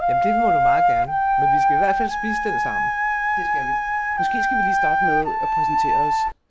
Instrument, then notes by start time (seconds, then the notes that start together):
flute
0.00 F5
1.06 G5
2.08 G#5
4.18 G5
5.24 A5